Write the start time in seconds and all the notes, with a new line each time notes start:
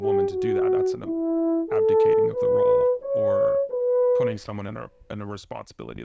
0.00 G4
0.30 F#4
1.03 E4
1.68 A4
2.33 B4
3.01 C#5
3.69 B4